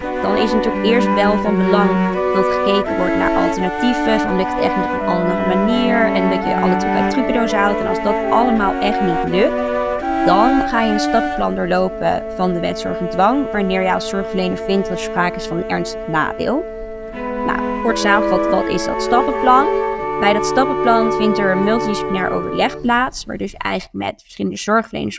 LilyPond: <<
  \new Staff \with { instrumentName = "flute" } { \time 4/4 \tempo 4 = 84 b'2 cis''4 d''4 | e''4 fis''2 e''4~ | e''4 fis''4 e''2 | fis''4 d''4 g''4 fis''4 |
e''1~ | e''1~ | e''4 d''4 cis''2 | d''1 | }
  \new Staff \with { instrumentName = "flute" } { \time 4/4 fis'4 b'4 ais'4 b'4 | a'2 b'2 | a'2~ a'8 b'8 a'8 g'8 | fis'2 e'4 a'4~ |
a'1~ | a'1 | b'2 a'2~ | a'1 | }
  \new Staff \with { instrumentName = "viola" } { \time 4/4 d'2 fis'2 | e'4 d'2. | cis'4 d'2 cis'4~ | cis'4 b4 e'4 d'4 |
cis'1~ | cis'1 | b4 e'4. fis'8 g'4 | fis'1 | }
  \new Staff \with { instrumentName = "cello" } { \time 4/4 b4 g4 fis4 b4 | cis'4 d'4 b4 g4~ | g4 fis8 g8 a2 | ais4 b4 cis'4 d'4 |
a1~ | a1 | gis2 a2 | d1 | }
>>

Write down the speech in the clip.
dan is het natuurlijk eerst wel van belang dat gekeken wordt naar alternatieven. Van lukt het echt niet op een andere manier? En dat je alle truc uit trucendoos houdt. En als dat allemaal echt niet lukt, dan ga je een stappenplan doorlopen van de wet dwang. Wanneer als zorgverlener vindt dat er sprake is van een ernstig nadeel. Nou, kort samengevat, wat is dat stappenplan? Bij dat stappenplan vindt er een multidisciplinair overleg plaats, waar dus eigenlijk met verschillende zorgverleners